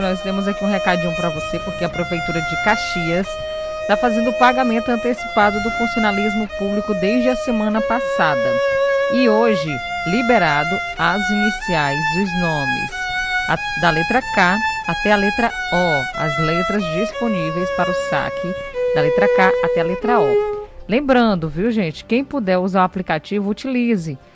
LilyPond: \new Staff \with { instrumentName = "violin" } { \time 4/4 \tempo 4 = 93 dis''2. f''4~ | f''4 dis''2. | f''2 dis''2 | cis''2. f''4~ |
f''4 fis''4 a''4 gis''4 | fis''4 gis''4 a''4 gis''4 | fis''4 e''4 dis''8 cis''4.~ | cis''4 b'2 gis'4 | }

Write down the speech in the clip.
Nós temos aqui um recadinho para você, porque a Prefeitura de Caxias está fazendo o pagamento antecipado do funcionalismo público desde a semana passada. E hoje, liberado as iniciais dos nomes a, da letra K até a letra O, as letras disponíveis para o saque da letra K até a letra O. Lembrando, viu, gente, quem puder usar o aplicativo, utilize